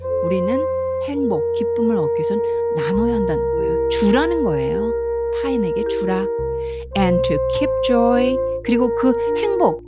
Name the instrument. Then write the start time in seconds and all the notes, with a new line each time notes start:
horn
0.00 C5
1.13 A#4
6.91 C5
8.64 A#4